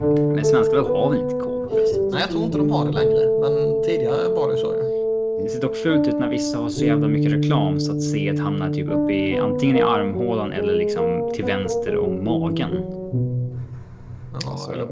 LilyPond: \new Staff \with { instrumentName = "tuba" } { \time 4/4 \tempo 4 = 142 d4 a4 b2 | a8 g8 fis8 e8 d4 a4~ | a1~ | a2 d'2 |
d1~ | d4 d'4 b4 ais4 | fis4 gis4 ais4 b8 ais8 | gis8 fis8 e4 fis4 b,4 | }